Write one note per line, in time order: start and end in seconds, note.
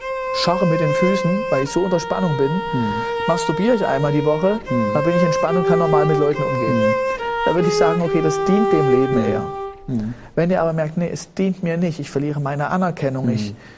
0.00 1.65 C5
1.65 4.61 A#4
4.66 5.47 C5
5.47 6.31 G4
6.34 7.18 C5
7.18 7.58 A#4
7.58 8.00 G#4
8.04 9.73 G4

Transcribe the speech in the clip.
scharre mit den Füßen, weil ich so unter Spannung bin, mhm. masturbiere ich einmal die Woche, mhm. da bin ich entspannt und kann normal mit Leuten umgehen. Mhm. Da würde ich sagen, okay, das dient dem Leben mhm. eher. Mhm. Wenn der aber merkt, nee, es dient mir nicht, ich verliere meine Anerkennung, ich